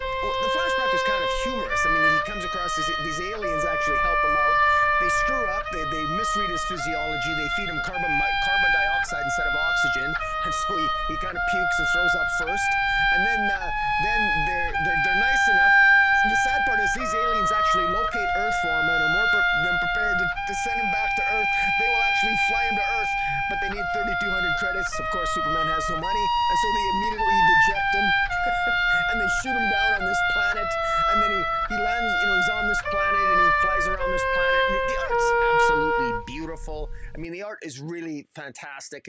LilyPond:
\new Staff \with { instrumentName = "oboe" } { \time 4/4 \tempo 4 = 53 c''4. d''8 dis''4 d''4~ | d''4 dis''4 f''4 g''4 | f''4 dis''4 f''4 g''4 | gis''4 g''2 dis''4 |
f''2 g''2~ | g''4 f''4 dis''4 ais''4 | a''8 g''8 f''4 g''8 f''8 e''4 | f''4 d''4 c''4 ais'4 | }